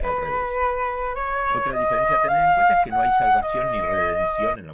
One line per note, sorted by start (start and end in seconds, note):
0.02 1.15 B4
1.15 1.72 C#5
1.72 2.28 D#5
2.28 2.85 F5
2.90 3.41 F#5
3.41 4.55 D#5